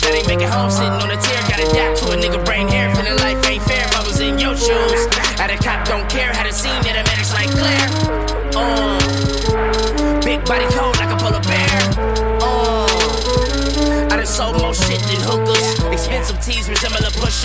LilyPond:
\new Staff \with { instrumentName = "bassoon" } { \time 4/4 \tempo 4 = 118 dis8 f8 g4 gis4 dis4 | f4 g4 c'4 gis4 | cis'4 ais4 gis2~ | gis2~ gis8 cis'4 dis'8~ |
dis'8 cis'2 a4 d'8~ | d'8 b4 e'4 fis8 g8 a8~ | a2 b8 cis'8 d'4 | gis8 e8 fis8 gis8 a4 e4 | }